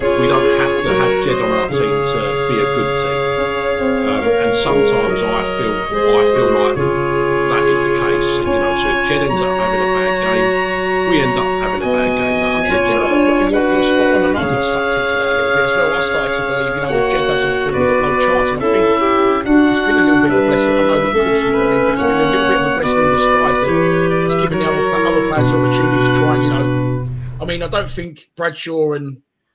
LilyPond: <<
  \new Staff \with { instrumentName = "oboe" } { \time 4/4 \tempo 4 = 71 cis''4. dis''8 f''2~ | f''2 dis''2 | cis''2 gis''4 ais''4~ | ais''2 gis''2 |
fis''4 f''2. | fis''4 d''4 e''4 fis''4 | e''2 fis''4 d''4 | cis''8 d''16 e''16 cis''4 b'2 | }
  \new Staff \with { instrumentName = "violin" } { \time 4/4 gis'4 ais'8 c''8 cis''2~ | cis''2. c''4 | gis'2 cis''2~ | cis''2 dis''4 cis''4 |
b'4 cis''2.~ | cis''4 b'4 a'8 g'8 fis'4 | b'4 a'8 b'8 cis''4 b'4~ | b'4 ais'4 fis'2 | }
  \new Staff \with { instrumentName = "clarinet" } { \time 4/4 f'4 fis'4 gis'2~ | gis'4 ais'2 gis'8 fis'8 | f'2. fis'4~ | fis'2. f'4 |
fis'4 gis'2. | fis'2 e'4 d'4~ | d'4 cis'2 fis'4 | g'4 fis'8 e'8 d'2 | }
  \new Staff \with { instrumentName = "tuba" } { \time 4/4 cis'4 fis4 cis2 | cis'8 c'8 ais8 gis8 fis4 gis4 | cis2 cis'4 fis4~ | fis2 b4 cis'8 d'8~ |
d'4 cis'2. | ais4 b4 cis'4 d'4 | g4 a4 ais4 b4 | e4 fis4 b,2 | }
>>